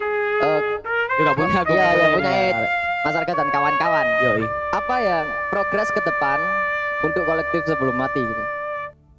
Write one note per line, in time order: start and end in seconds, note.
0.00 0.81 G#4
0.84 1.08 A#4
1.08 1.35 C5
1.36 1.64 C#5
1.64 2.18 D#5
2.18 3.28 F5
3.32 3.83 C#5
3.83 4.38 D#5
4.40 8.93 D5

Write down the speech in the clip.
Eh Yo gak punya aku. Iya, iya punya arek. Mas Arga dan kawan-kawan. Yo. Apa yang progres ke depan untuk kolektif sebelum mati gitu?